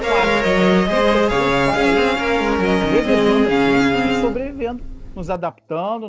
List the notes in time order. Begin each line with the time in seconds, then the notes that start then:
0.00 A#3 A#4 C#5 F5
0.22 G#3
0.43 F#3 D#5
0.86 G#3 G#4 C5
1.28 C#3 C#5 F5
1.74 C#4 G#4
1.96 C4
2.18 A#3 A#4
2.39 G#3
2.59 F#3 D#5
2.84 D#3
3.03 G#3 C4 G#4
3.48 C#3 C#4 F5
3.93 C4